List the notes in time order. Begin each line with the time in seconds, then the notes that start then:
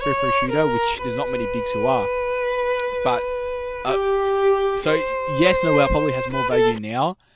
0.00 C#5
0.48 A#4
0.98 B4
3.86 G4
4.85 C5
6.31 B4
6.50 A4